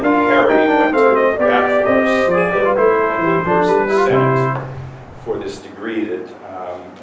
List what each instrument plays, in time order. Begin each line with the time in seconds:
0.00 tuba D4, trombone F4, horn A#4, trumpet F5
0.48 trombone D#4, tuba D#4, trumpet G5
0.68 trombone D4
0.91 tuba A3, trombone C4, horn C5, trumpet F5
1.15 trumpet D#5
1.34 tuba B3, trombone G4, horn D5, trumpet D5
1.84 tuba C4, trumpet D#5
2.05 horn C5
2.26 tuba F3, trumpet D5
2.33 trombone G#4
2.51 tuba G3, trombone G4, horn B4
2.64 trombone F4
2.76 tuba A3, trombone E4, trumpet C5
2.99 horn A4
3.18 tuba E3, horn G4
3.45 tuba F3, trombone D4, horn A4
3.66 tuba G3, trumpet B4
3.88 trombone E4, horn G4
3.97 trombone F4
4.09 tuba C3, trombone E4, trumpet C5